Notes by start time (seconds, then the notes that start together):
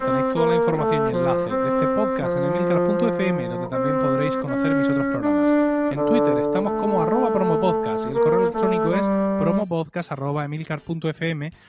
0.00 C4
0.35 A#3
0.77 A3
1.11 F3
1.48 C4
2.21 F3
3.71 C4
4.45 C#4
5.20 D4
5.94 D3
6.63 A3
8.13 A#3
8.53 A3
8.90 G3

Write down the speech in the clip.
Tenéis toda la información y enlaces de este podcast en emilcar.fm, donde también podréis conocer mis otros programas. En Twitter estamos como arroba promopodcast y el correo electrónico es promopodcast.emilcar.fm,